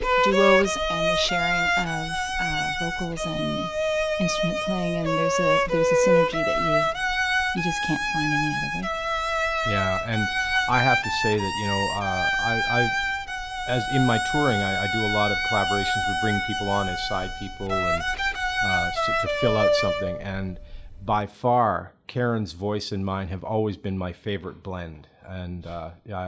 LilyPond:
\new Staff \with { instrumentName = "violin" } { \time 4/4 \tempo 4 = 95 b'8 cis''8 dis''4 f''4 fis''4~ | fis''4 dis''2. | cis''4 b'4 e''4 fis''4 | gis''2 e''2 |
fis''4 g''8 a''8 ais''4 g''4~ | g''4 fis''2.~ | fis''1 | e''8 fis''16 g''16 fis''4 e''8 d''4. | }